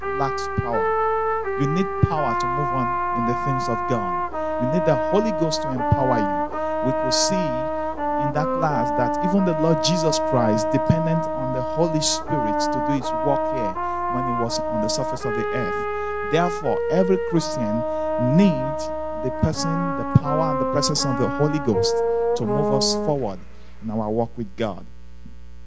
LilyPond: \new Staff \with { instrumentName = "trombone" } { \time 4/4 \tempo 4 = 83 g'4 a'4 g'4 f'4~ | f'2 dis'2 | d'4 dis'2 d'8 c'8 | d'4 dis'2.~ |
dis'4 d'4 dis'4 f'4 | dis'4 gis'2 ais'4 | dis'2. cis'4 | c'4 cis'4 ais4 gis4 | }